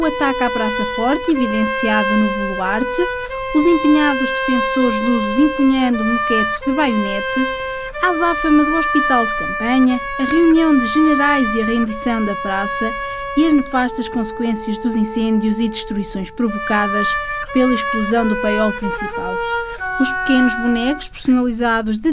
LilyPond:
\new Staff \with { instrumentName = "oboe" } { \time 4/4 \tempo 4 = 91 b'2 c''2 | b'4 c''2.~ | c''4 d''4 c''2 | d''2. cis''4 |
d''2 cis''2~ | cis''4 a'2.~ | a'4 d''4. cis''4 b'8~ | b'8 ais'16 gis'16 ais'4 fis'2 | }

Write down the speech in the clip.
o ataque à Praça Forte, evidenciado no Buluarte, os empenhados defensores lusos empunhando moquetes de baionete, a azáfama do Hospital de Campanha, a reunião de generais e a rendição da praça e as nefastas consequências dos incêndios e destruições provocadas pela explosão do paiol principal. Os pequenos bonecos, personalizados de